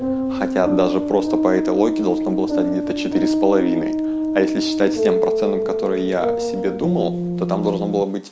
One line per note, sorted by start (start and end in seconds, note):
0.00 0.62 C4
0.63 1.23 D4
1.23 2.47 D#4
2.49 3.11 D4
3.11 4.94 D#4
4.94 6.18 A3
6.21 6.81 A#3
6.81 8.02 F3